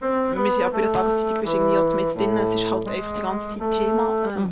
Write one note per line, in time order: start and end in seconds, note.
0.01 0.35 C4
0.35 0.71 B3
0.72 1.43 A3
1.44 2.14 E3
2.14 2.84 A2
2.84 3.56 G#3
3.59 4.30 A3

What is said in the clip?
wir sind ja bei der Tageszeitung bist irgendwie auch mit drin, es ist halt einfach die ganze Zeit Thema, ähm, Mhm.